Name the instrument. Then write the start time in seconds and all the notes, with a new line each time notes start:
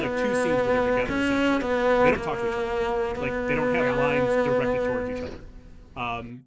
cello
0.00 B3
1.08 C#4
1.61 B3
2.15 A#3
3.15 B3